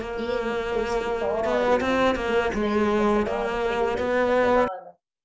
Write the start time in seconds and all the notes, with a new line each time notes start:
0.00 A#3
1.44 B3
1.80 C4
2.15 A#3
2.54 G#3
3.26 A#3
3.98 B3